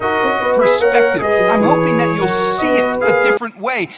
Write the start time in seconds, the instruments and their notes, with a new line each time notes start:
0.00 tuba D#4, trombone F#4, horn A#4, trumpet D#5
0.22 tuba C#4
0.39 tuba B3, horn B4
0.60 trombone G#4, trumpet E5
0.78 tuba A#3, trombone A#4, horn C#5, trumpet F#5
1.18 tuba G#3, trombone G#4, horn B4, trumpet D#5
1.37 tuba F#3
1.60 tuba E3, trumpet C#5
2.18 tuba F#3, trombone F#4, horn A#4
2.57 tuba B3, horn B4, trumpet D#5
3.00 tuba A#3, trombone G#4, trumpet F5
3.21 tuba G#3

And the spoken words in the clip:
perspective. I'm hoping that you'll see it a different way.